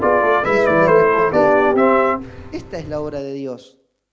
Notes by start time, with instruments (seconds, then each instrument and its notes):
0.00 tuba B3, trombone F4, horn G#4, trumpet D5
0.21 tuba A3, horn A4
0.43 tuba G#3, trombone E4, horn B4, trumpet E5
0.66 tuba E3, trumpet D5
0.87 tuba A3, trumpet C5
1.11 horn A4
1.30 tuba B3, trombone D4, horn G4, trumpet D5
1.74 tuba C4, trombone C4, trumpet E5